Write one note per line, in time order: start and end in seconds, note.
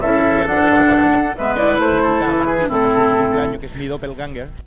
0.00 0.45 C#4
0.00 0.44 E4
0.00 1.36 A4
0.00 0.45 E5
0.44 1.34 D4
0.44 1.35 D4
0.44 1.36 F#5
1.36 1.78 G#3
1.36 1.57 B3
1.36 2.02 B4
1.36 1.55 E5
1.55 2.58 E4
1.55 1.78 D5
1.78 2.22 A3
1.78 2.25 C5
2.02 2.46 A4
2.26 2.68 E3
2.26 2.71 B4
2.46 2.68 G#4
2.60 2.68 D4
2.68 3.58 A2
2.68 3.58 C4
2.68 3.57 E4
2.68 3.61 A4